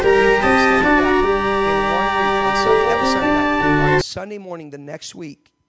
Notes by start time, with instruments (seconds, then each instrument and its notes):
0.00 tuba G3, cello G4, viola A#4, trumpet A#5
0.42 tuba C4, viola D#5, trumpet A5
0.82 tuba D4, cello F#4, viola D5
1.04 trumpet A#5
1.22 tuba G3, cello G4
2.65 tuba A3
2.84 tuba A#3
3.00 tuba C4
3.21 tuba D4, trumpet A5
3.60 tuba D3, cello F#4
3.86 viola C5